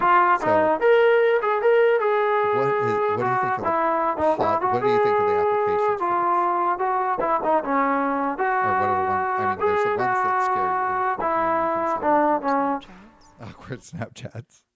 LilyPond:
\new Staff \with { instrumentName = "trombone" } { \time 4/4 \tempo 4 = 150 f'4 dis'4 ais'4. gis'8 | ais'4 gis'2. | fis'4 e'4. dis'8 e'8 fis'8 | gis'2. f'4~ |
f'4 fis'4 e'8 dis'8 cis'4~ | cis'4 fis'2. | gis'4 fis'2. | e'2 d'4 cis'4 | }